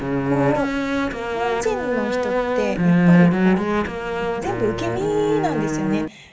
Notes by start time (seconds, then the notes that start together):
0.00 C#3
0.55 C#4
1.11 A#3
1.64 B3
2.77 F3
3.32 F#3
3.57 G#3
3.86 A#3
4.45 A#2
4.99 D#3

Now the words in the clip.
こう日本人の人ってやっぱりこう全部受け身なんですよね。